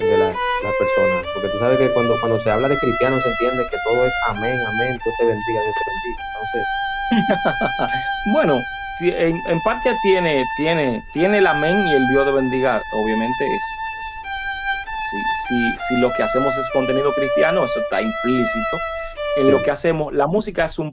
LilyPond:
\new Staff \with { instrumentName = "violin" } { \time 4/4 \tempo 4 = 97 a'8 b'8 c''4 d''2 | e''2 f''4 g''4 | a''2 g''2~ | g''2. a''4~ |
a''2 g''2 | a''2. g''4 | a''4 g''8 f''8 e''4 d''4~ | d''4 e''2 d''4 | }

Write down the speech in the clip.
de la, la persona? Porque tú sabes que cuando, cuando se habla de cristianos se entiende que todo es amén, amén, Dios te bendiga, Dios te bendiga. Entonces. bueno, en, parte tiene, tiene, tiene el amén y el Dios te bendiga, obviamente es, es si, si, si lo que hacemos es contenido cristiano, eso está implícito en lo que hacemos. La música es un